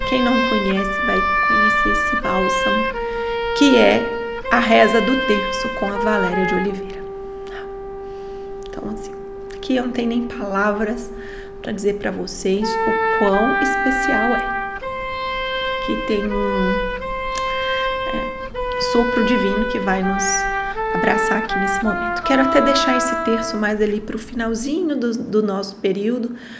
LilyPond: \new Staff \with { instrumentName = "oboe" } { \time 4/4 \tempo 4 = 81 c''4 d''2 c''4 | ais'2 c''2 | ais'8 gis'8 g'2.~ | g'1~ |
g'4 a'4 g'2 | c''2 b'4 c''4~ | c''4 b'2 g'4 | a'4 g'8 f'8 e'2 | }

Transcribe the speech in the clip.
Quem não conhece vai conhecer esse bálsamo, que é a reza do terço com a Valéria de Oliveira. Então, assim, aqui eu não tenho nem palavras para dizer para vocês o quão especial é. Aqui tem um é, sopro divino que vai nos abraçar aqui nesse momento. Quero até deixar esse terço mais ali para o finalzinho do, do nosso período,